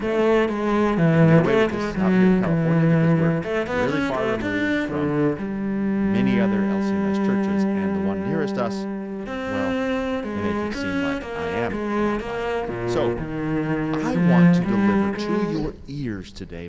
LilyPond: \new Staff \with { instrumentName = "cello" } { \time 4/4 \tempo 4 = 123 a4 gis4 e4 a8 gis8 | fis4 e2 a8 b8 | cis'8 a8 d'4 d4 g4~ | g1~ |
g2. c'4~ | c'4 gis4 cis'4 ais4 | gis4 ais4 ais,4 dis4~ | dis4 f4 g4 gis4 | }